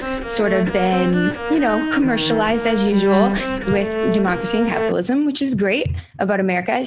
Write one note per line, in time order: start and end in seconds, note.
0.00 0.21 C4
0.21 0.44 A#3
0.44 0.66 A3
0.68 0.90 A#3
0.90 1.13 C4
1.13 1.34 D4
1.34 1.57 A#3
1.57 2.02 D#4
2.03 2.48 D#3
2.48 2.91 A#3
2.91 3.36 G3
3.39 3.61 C4
3.62 3.79 A#3
3.79 4.24 A3
4.29 4.72 A#3
4.72 4.92 A3